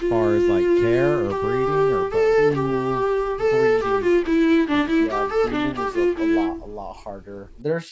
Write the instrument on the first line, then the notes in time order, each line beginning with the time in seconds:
viola
0.00 F4
1.30 G4
2.11 A4
2.55 G4
3.39 A4
3.81 G4
4.02 F4
4.26 E4
4.68 D4
4.87 E4
5.11 G4
5.30 A4
5.51 D4
5.76 G4
5.94 F4
6.17 E4